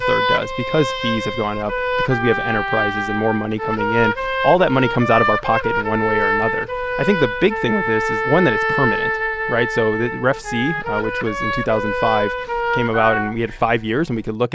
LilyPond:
\new Staff \with { instrumentName = "oboe" } { \time 4/4 \tempo 4 = 144 b'4 c''2. | b'4 g'2.~ | g'8 a'8 ais'4 c''4 ais'4 | d''4 c''8 ais'8 a'2 |
b'2 a'2~ | a'1~ | a'4 gis'4 ais'8 b'8 cis''4 | b'2 ais'4 fis'4 | }